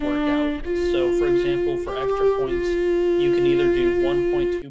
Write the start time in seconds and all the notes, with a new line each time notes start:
0.00 D4
0.64 F4
1.87 G4
2.47 F4